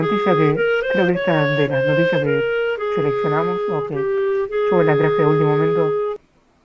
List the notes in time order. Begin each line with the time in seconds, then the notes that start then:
0.01 G#4
0.55 A#4
0.82 C5
1.14 C#5
1.69 C5
2.25 A#4
2.77 G#4
3.92 G4
4.48 G#4